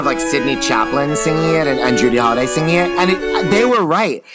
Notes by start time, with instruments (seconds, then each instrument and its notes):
0.00 cello E4, viola E4, violin B4 G#5
0.27 cello D#4
0.53 cello C#4, violin C#5
0.81 cello B3
1.07 cello A3, viola A4, violin E5
1.34 viola G4
1.58 cello D4, viola F#4, violin A4 F#5
2.13 cello C#4, violin D5 G#5
2.42 cello B3
2.65 cello C#4, viola F4, violin C#5
2.95 cello D4
3.18 viola F#4, violin A4 F#5
3.45 violin B4